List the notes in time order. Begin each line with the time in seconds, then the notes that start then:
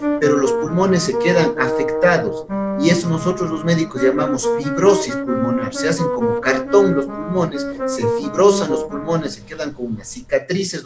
0.00 D4
0.21 C4
0.43 A#3
0.67 G#3
1.11 A#3
1.53 D#3
2.48 G3
3.01 G#3
3.95 C#4
4.14 C4
4.42 A#3
4.61 C#4
4.83 D#4
5.07 C#4
5.25 C4
5.73 C#4
5.96 B3
6.18 A#3
6.43 C4
6.65 C#4
7.06 G#3
7.51 C#4
7.78 C4
7.99 A#3
8.21 G#3
8.44 G3
8.66 D#3
8.87 G#3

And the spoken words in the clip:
pero los pulmones se quedan afectados y eso nosotros los médicos llamamos fibrosis pulmonar. Se hacen como cartón los pulmones, se fibrosan los pulmones, se quedan con unas cicatrices